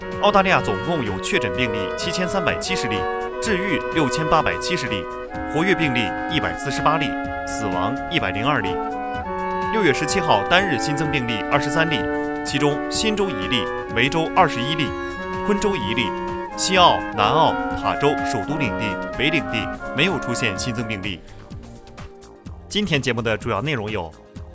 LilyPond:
<<
  \new Staff \with { instrumentName = "flute" } { \time 4/4 \tempo 4 = 91 cis''2 dis''4 e''4 | fis''4 dis''2. | fis''2 f''2~ | f''4 fis''4 a''4 g''4~ |
g''4 fis''2. | gis''2. ais''4~ | ais''4 gis''4 fis''4 f''4 | dis''2 cis''2 | }
  \new Staff \with { instrumentName = "oboe" } { \time 4/4 ais'2 b'2 | cis''4 b'2. | gis'1~ | gis'4 a'8 b'8 cis''4 d''4 |
a'1 | d''4 cis''2.~ | cis''4 c''4 ais'4 gis'4 | ais'4 gis'8 fis'8 f'2 | }
  \new Staff \with { instrumentName = "clarinet" } { \time 4/4 fis'2. gis'4 | fis'1 | dis'2 cis'2~ | cis'2 fis'2 |
e'4 d'2 fis'4~ | fis'2 f'4 fis'4 | f'4 dis'4 cis'2~ | cis'4 c'4 gis2 | }
  \new Staff \with { instrumentName = "bassoon" } { \time 4/4 fis2 b8 ais8 gis4 | ais4 b2. | c'2 cis'2~ | cis'4 a8 gis8 fis4 b4 |
cis'4 d'4 d4 d'4 | cis'8 b8 cis'2 fis4~ | fis4 gis4 ais8 c'8 cis'4 | fis4 gis4 cis2 | }
>>